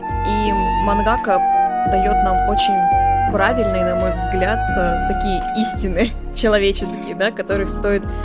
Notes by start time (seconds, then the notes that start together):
0.00 A5
1.27 G5
1.68 F#5
2.49 G5
3.36 E5
4.14 F#5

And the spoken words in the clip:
и мангака дает нам очень правильные, на мой взгляд, э, такие истины человеческие, да, которых стоит